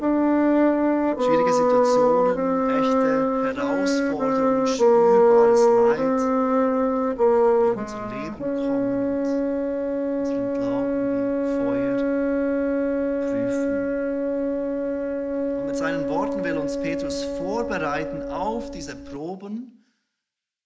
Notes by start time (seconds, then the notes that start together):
0.00 D4
1.16 B3
2.34 C4
3.55 C#4
4.18 C4
4.78 A#3
5.95 C4
7.17 A#3
7.75 G#3
8.38 C#4